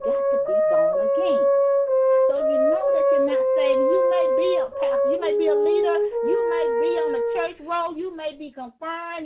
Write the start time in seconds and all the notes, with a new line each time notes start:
0.00 C#5
0.45 D#5
0.92 C#5
1.87 C5
2.36 D#5
2.81 C#5
3.28 C5
4.72 C#5
5.19 G#4
6.11 A#4